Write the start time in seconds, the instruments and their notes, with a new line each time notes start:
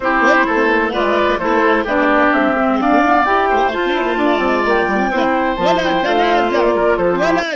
0.00 bassoon C4, clarinet E4, oboe G4, flute C5
0.46 bassoon A3, oboe A4
0.92 bassoon G#3, clarinet F4, oboe B4, flute D5
1.38 bassoon A3, clarinet E4, oboe A4, flute C5
1.84 bassoon B3, clarinet D4, oboe G4, flute D5
2.31 bassoon C4, flute E5
2.56 clarinet C4
2.80 bassoon D4, oboe D5, flute F5
3.05 clarinet B3
3.24 bassoon E4, clarinet G4, flute G5
3.49 oboe C5
3.71 clarinet F4, bassoon F4, flute A5
3.92 bassoon E4
4.16 bassoon D4, oboe D5
4.38 bassoon C4
4.65 bassoon A#3, flute G5
4.87 bassoon G3
5.09 bassoon C4, clarinet E4, oboe C5
5.56 bassoon F3, clarinet F4, flute A5
5.80 clarinet E4, flute G5
6.04 bassoon A3, clarinet F4, flute F5
6.51 bassoon A#3, flute D5
6.75 oboe A#4
6.97 bassoon F3, oboe A4, flute C5
7.18 clarinet E4, oboe G4